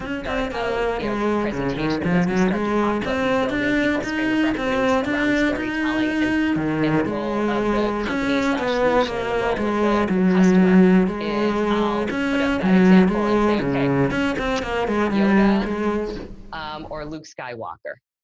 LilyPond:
\new Staff \with { instrumentName = "cello" } { \time 4/4 \tempo 4 = 119 cis'8 c'8 ais4 gis4 cis8 dis8 | f8 fis8 gis4 c'4 d'4 | dis'4 c'4 d'4 dis'4~ | dis'4 dis4 gis2 |
cis'4 b4 ais4 gis4 | fis2 gis2 | cis'4 fis4 gis4 cis4 | cis'8 c'8 ais8 gis8 g4 gis4 | }